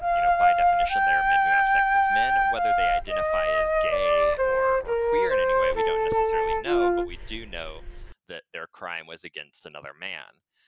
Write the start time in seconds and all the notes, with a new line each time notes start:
0.00 F5
0.88 G5
2.56 F5
3.07 D#5
3.90 D5
4.37 C5
4.86 A#4
5.29 C5
5.75 A4
6.64 F4